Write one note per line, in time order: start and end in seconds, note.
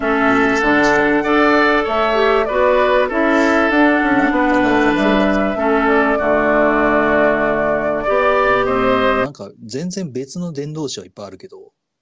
0.00 0.61 A3
0.00 0.62 C#4
0.00 1.23 A4
0.00 0.59 E5
0.59 1.24 D3
0.59 1.24 D4
0.59 1.83 F#5
1.23 1.85 D4
1.23 2.14 A4
1.23 1.84 D5
1.84 2.48 A3
1.84 2.45 C#5
1.84 2.44 E5
2.14 2.45 G4
2.44 3.10 B3
2.44 3.10 F#4
2.44 3.08 B4
2.44 3.06 D5
3.08 3.69 C#4
3.08 3.72 E4
3.08 4.32 A4
3.08 3.70 E5
3.69 4.00 D4
3.69 5.56 D4
3.69 4.94 F#5
4.03 4.31 C#4
4.31 4.62 B3
4.31 5.57 B4
4.63 4.94 A3
4.94 5.55 G3
4.94 5.87 E5
5.55 6.17 A3
5.55 6.18 C#4
5.55 6.18 A4
5.87 8.63 D5
6.18 8.06 D3
6.18 8.05 A3
6.18 8.04 F#4
8.05 8.67 B3
8.05 9.26 G4
8.05 8.65 D5
8.63 9.26 C4
8.63 9.26 C5
8.63 9.25 D#5